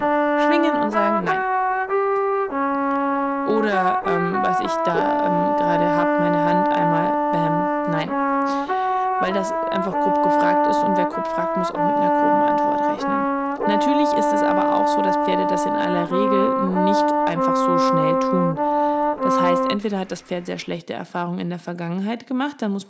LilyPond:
\new Staff \with { instrumentName = "trombone" } { \time 4/4 \tempo 4 = 97 d'4. e'8 fis'4 g'4 | cis'2 fis'8 g'8 fis'8 e'8 | d'1~ | d'4 cis'4 fis'4 e'4 |
d'2 e'4 d'4~ | d'4 cis'4 d'2~ | d'2 c'4 d'4 | c'2 d'4 c'4 | }